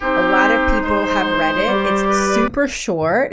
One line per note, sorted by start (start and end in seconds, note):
0.00 0.81 C4
0.00 1.68 D#4
0.00 0.83 G4
0.00 1.66 C5
0.81 1.64 G#3
0.81 2.08 C5
1.66 2.48 G3
1.66 2.48 G4
1.66 2.48 D5
2.08 2.48 B4